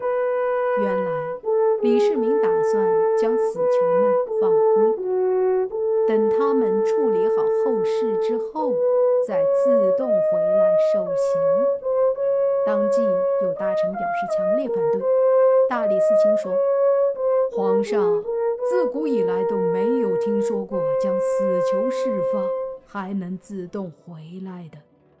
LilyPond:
\new Staff \with { instrumentName = "horn" } { \time 4/4 \tempo 4 = 84 b'2 a'8 gis'8 a'4~ | a'4 b'4 a'4 fis'4 | a'1 | b'4 cis''4 dis''4. cis''8~ |
cis''8 c''8 cis''2 dis''8 f''8 | dis''8 ais'8 c''4 dis''4 cis''4 | c''8 ais'8 gis'8 ais'8 b'8 ais'4.~ | ais'4 c''2. | }